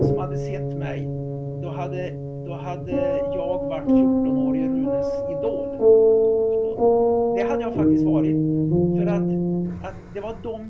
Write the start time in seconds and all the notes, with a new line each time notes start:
0.00 C#3
2.91 C#4
3.86 C4
4.83 C#4
5.79 A3
6.77 A#3
7.75 D#3
8.70 F3